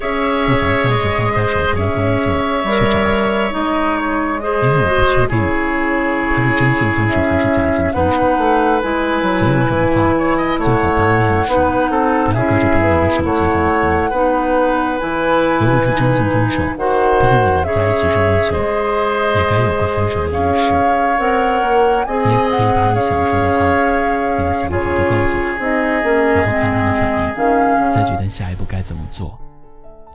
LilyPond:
<<
  \new Staff \with { instrumentName = "flute" } { \time 4/4 \tempo 4 = 68 e''4 dis''4 e''2 | dis''8 cis''8 dis''4 cis''2 | e''4 fis''4 gis''2 | fis''2 e''4 fis''4~ |
fis''4 gis''2 fis''4 | e''4 dis''2 f''4 | fis''4 gis''8 fis''8 f''2 | cis''4 dis''2 f''4 | }
  \new Staff \with { instrumentName = "oboe" } { \time 4/4 cis''4. c''8 cis''2~ | cis''4 c''4 gis'2~ | gis'4 b'2~ b'8 cis''16 dis''16 | cis''4 b'8 a'8 gis'4 cis''4 |
b'2. c''4 | cis''4 c''2 cis''4~ | cis''4 dis''4 cis''2 | gis'1 | }
  \new Staff \with { instrumentName = "clarinet" } { \time 4/4 gis'2. ais'4 | dis'4 gis'8 fis'8 e'2~ | e'4 dis'4 e'2~ | e'4 dis'4 e'2 |
dis'4 e'4 dis'4 fis'4 | gis'1 | ais'4 gis'2. | f'4 dis'8 cis'8 c'4 cis'4 | }
  \new Staff \with { instrumentName = "bassoon" } { \time 4/4 cis'4 gis4 cis'4 g4 | gis2 cis2 | cis'4 b8 a8 gis8 fis8 e4 | a4 b8 c'8 cis'8 b8 a4 |
b4 e2 dis4 | cis4 gis2 cis'4 | c'8 ais8 c'4 cis'2 | cis4 c'8 ais8 gis4 dis8 cis8 | }
>>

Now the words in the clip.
不妨暂时放下手头的工作去找他，因为我不确定，他是真性分手还是假性分手。所以有什么话，最好当面说，不要隔着冰冷的手机和网络。如果是真性分手，毕竟你们在一起这么久，也该有个分手的仪式。你也可以把你想说的话，你的想法都告诉他，然后看他的反应，再决定下一步该怎么做。